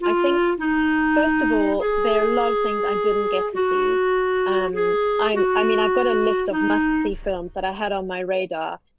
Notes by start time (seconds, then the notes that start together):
0.00 F4
0.57 D#4
1.79 G#4
3.53 F#4
4.73 G#4
5.33 F#4
6.49 D#4